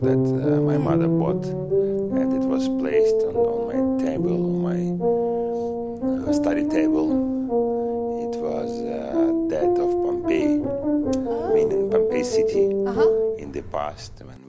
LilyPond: \new Staff \with { instrumentName = "tuba" } { \time 4/4 \tempo 4 = 144 c4 d4 e4 fis4 | g4 c'2 a4 | ais4 c'4 f2 | ais2~ ais8 c'8 d'4 |
dis'4 c'4 ais2~ | ais2 e'4 f'4~ | f'8 e'8 d'8 cis'8 d'8 c'8 ais8 a8 | g8 a8 b8 a8 g4 a4 | }